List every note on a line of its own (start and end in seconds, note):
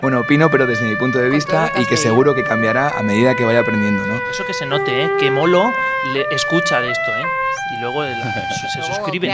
0.02 1.45 D5
1.45 2.17 C#5
2.18 2.90 D5
2.90 4.71 B4
4.71 5.42 G4
5.42 6.14 C5
6.17 6.87 D5
6.87 7.23 E5
7.23 7.56 C5
7.56 9.01 G5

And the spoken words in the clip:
Bueno, opino, pero desde mi punto de vista y que seguro que cambiará a medida que vaya aprendiendo, ¿no? Eso que se note, ¿eh? Que Molo le escucha de esto, ¿eh? y luego se suscribe.